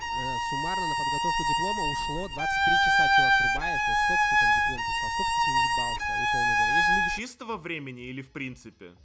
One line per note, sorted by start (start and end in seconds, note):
0.00 2.38 A#5
2.38 3.58 G5
3.61 4.77 G#5
4.77 5.97 A#5
5.99 7.19 G#5